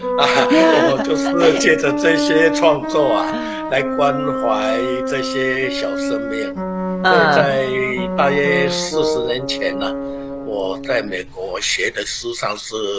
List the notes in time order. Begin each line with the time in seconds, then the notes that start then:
0.00 B3
0.92 C#4
1.84 D4
2.80 D#4
3.76 C4
5.60 C#4
6.55 F#3
7.47 G#3
7.95 F#3
8.42 F3
8.89 D#3
9.35 C#3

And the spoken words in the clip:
嗯、啊， 我就是借着这些创作啊，来关怀这些小生命。嗯，在大约四十年前呢、啊。我在美国学的实际上是